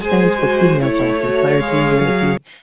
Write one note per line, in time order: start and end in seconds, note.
0.00 0.79 G#3
0.00 0.38 G#4
0.00 0.81 C5
0.00 0.79 G#5
0.38 0.77 F#4
0.80 1.58 A3
0.80 1.19 E4
0.80 2.37 C#5
0.80 1.59 C#5
1.19 1.59 F#4
1.58 1.98 G#3
1.58 2.37 G#4
1.58 2.37 F5
1.99 2.37 F#3